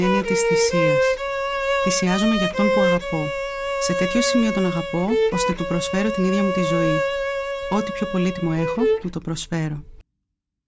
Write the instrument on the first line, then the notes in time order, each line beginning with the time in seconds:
violin
0.00 B4
0.23 A#4
0.70 C5
1.17 C#5
2.06 D#5
2.53 C5
2.99 C#5
5.08 A4
5.32 B4
5.57 C#5
8.56 B4
8.78 A4